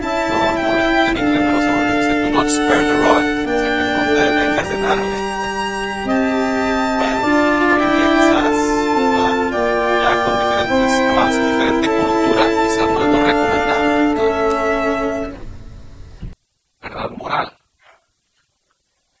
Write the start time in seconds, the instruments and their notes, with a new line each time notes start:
0.00 tuba C#4, cello E4, saxophone E5, violin A5
0.56 violin G5
1.16 tuba D4, cello A4, saxophone D5, violin F5
2.33 violin F#5
3.44 tuba A#3, cello D4, violin G5
4.04 tuba A3
4.63 tuba G3, cello G4, violin A#5
6.04 tuba C4, saxophone D#5, violin A5
7.21 tuba D4, cello F4, saxophone D5
7.78 cello E4, violin G5
8.37 cello F4, saxophone A4, violin A5
8.94 tuba C4
9.50 tuba A#3, saxophone D5, violin G5
10.65 tuba C4, cello E4, saxophone C5
11.28 saxophone A#4
11.82 tuba C#4, saxophone A4, violin A5
12.99 cello D4, tuba D4, violin F5
14.14 tuba A3, cello C#4, violin E5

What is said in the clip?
no, no en inglés no lo sé muy bien, dice, do not spare the rod, o sea, que no te detengas en darle. bueno, hoy en día quizás, ¿verdad? Ya con avances, diferente cultura, quizás no es lo recomendable, ¿verdad? Verdad moral.